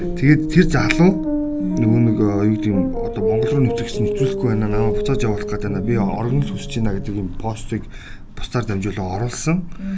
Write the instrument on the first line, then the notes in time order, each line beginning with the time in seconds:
tuba
0.00 F3
0.23 D#3
0.75 D#4
1.24 D4
1.70 D#4
2.72 C4
2.93 A#3
3.18 A3
3.66 A#3
3.93 G#3
4.16 G3
4.67 G#3
5.65 C#3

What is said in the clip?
Тэгээд тэр залуу нөгөө нэг юу гэдэг юм одоо Монгол руу нэвтрэх нэвтрүүлэхгүй байна намаа буцааж явуулах гэдэг байна. Би оргонд хүсэж байна гэдэг юм постыг бусдаар дамжуулан оруулсан.